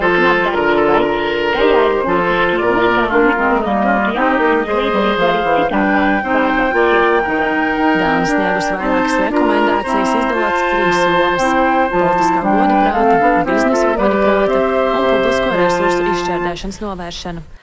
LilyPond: <<
  \new Staff \with { instrumentName = "flute" } { \time 4/4 \tempo 4 = 116 c''4 ais'2 c''4~ | c''4 d''4 ais'4 dis''4~ | dis''2 f''4 g''4~ | g''1~ |
g''4 a''4 ais''2 | a''2 g''4 a''4 | g''4 f''4 e''4 d''4 | e''2 a''2 | }
  \new Staff \with { instrumentName = "oboe" } { \time 4/4 a'4 ais'8 a'8 ais'2 | a'4 ais'4 f'4 dis'8 f'8 | g'4 c''2 b'4 | c''4 d''4 ais'2~ |
ais'4 c''4 ais'4 c''4~ | c''1~ | c''8 b'8 a'4 g'8 a'8 b'4 | c''1 | }
  \new Staff \with { instrumentName = "clarinet" } { \time 4/4 f'2. g'4 | f'2 d'8 c'8 ais4 | dis'4 gis'2 d'4 | dis'4 f'4 dis'4. c'8 |
d'4 dis'4 f'4 c'4 | f'2 e'4 f'8 e'8 | d'4 c'8 d'8 e'8 f'8 g'4~ | g'2 f'2 | }
  \new Staff \with { instrumentName = "bassoon" } { \time 4/4 f4 d2 dis4 | f4 ais,4 ais8 gis8 g4 | c'8 ais8 gis8 g8 f8 e8 g4 | c'4 ais4 dis4 dis'4 |
d'4 c'4 d'4 e'4 | f'4 f4 c'4 f4 | g4 a8 b8 c'4 g4 | c'4 c4 f2 | }
>>